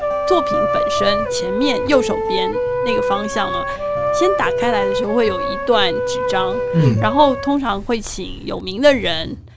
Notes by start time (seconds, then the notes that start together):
0.00 D5
1.25 B4
1.89 A4
2.52 B4
3.14 C#5
3.78 D5
4.42 B4
5.06 C#5
5.70 B4
6.94 C#5